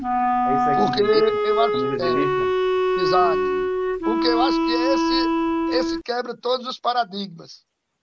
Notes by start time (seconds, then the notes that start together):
0.00 B3
1.00 G#4
1.99 F#4
4.00 E4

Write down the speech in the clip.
É isso aqui. Porque eu acho é? Exato. Hum, Porque eu acho que esse, esse quebra todos os paradigmas.